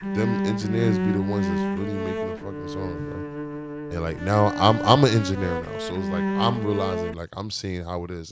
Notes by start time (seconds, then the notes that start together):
0.01 G3
0.62 F#3
1.20 G3
1.77 A3
2.40 D3
4.17 D4
5.06 C#4
5.34 B3
5.65 A3
5.95 G3
6.54 A3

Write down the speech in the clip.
Them engineers be the ones that's really making the fucking songs, bro. And like now I'm I'm an engineer now. So it's like I'm realizing like I'm seeing how it is.